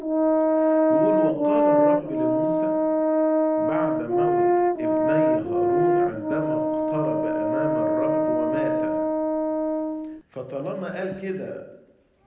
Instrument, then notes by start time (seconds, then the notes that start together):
horn
0.00 D#4
1.35 D4
2.05 D#4
4.08 F4
4.74 D#4
5.44 F4
6.12 D#4